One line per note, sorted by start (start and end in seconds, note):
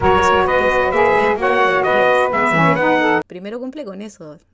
0.00 0.45 F#3
0.00 0.92 F#4
0.00 0.44 A#4
0.00 0.47 C#5
0.44 0.91 B3
0.44 1.37 B4
0.44 0.91 D#5
0.91 1.14 A#3
0.91 1.37 G#4
0.91 1.37 E5
1.15 1.36 G#3
1.36 1.82 A#3
1.36 2.29 F#4
1.36 1.84 C#5
1.36 1.83 F#5
1.83 2.31 B3
1.83 2.99 B4
1.83 2.29 D#5
2.32 2.51 G#3
2.32 2.55 B3
2.32 2.75 E5
2.51 2.74 E3
2.51 2.78 C#4
2.75 3.22 B3
2.75 3.22 D#4
2.75 3.21 F#5
3.00 3.22 A4